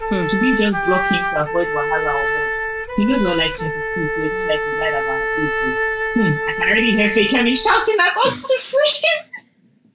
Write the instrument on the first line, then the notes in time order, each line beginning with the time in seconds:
oboe
0.00 A4
0.72 G4
1.45 A4
2.88 B4
3.58 A4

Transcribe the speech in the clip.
Hmm. Should we just block him to avoid wahala or what? He knows we're like 22, so it's not like we lied about our age. Hmm. I can already hear Fake Kemi shouting at us to free him.